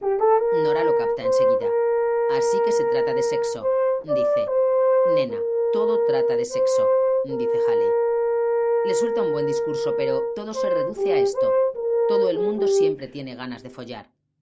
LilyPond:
\new Staff \with { instrumentName = "horn" } { \time 4/4 \tempo 4 = 148 g'8 a'8 ais'2 c''4 | ais'1~ | ais'4 c''4 d''4 c''4~ | c''4 ais'2. |
c''2 ais'2~ | ais'1~ | ais'2 c''4 g'4 | c''4 ais'4. gis'8 g'4 | }